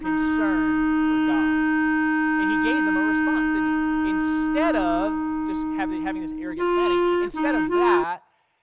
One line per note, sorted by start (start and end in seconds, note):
0.00 6.56 D#4
6.56 7.28 F4
7.33 7.68 D#4
7.68 8.04 F4